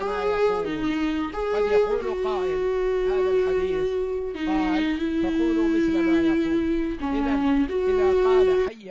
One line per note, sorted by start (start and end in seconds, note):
0.00 0.65 G#4
0.65 1.31 D#4
1.33 1.99 G#4
2.01 4.35 F#4
4.35 4.98 D#4
4.98 6.98 E4
7.00 7.67 C#4
7.68 8.68 F#4